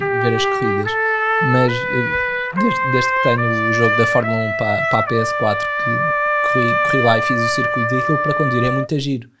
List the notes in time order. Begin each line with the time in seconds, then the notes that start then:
0.00 G4
0.85 A4
1.67 B4
2.56 C5
3.37 D5
4.23 E5
5.06 D5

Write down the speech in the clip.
ver as corridas, mas eh, desde, desde que tenho o jogo da Fórmula 1 para, para a PS4, que corri, corri lá e fiz o circuito, e aquilo para conduzir é muito giro.